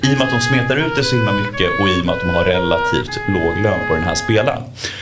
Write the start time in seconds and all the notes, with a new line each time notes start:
0.01 G#4
0.78 A#4
1.01 B4
1.52 C#5
2.05 B4
2.52 A#4
3.07 G#4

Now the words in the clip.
I och med att de smetar ut det så himla mycket och i och med att de har relativt låg lön på den här spelaren.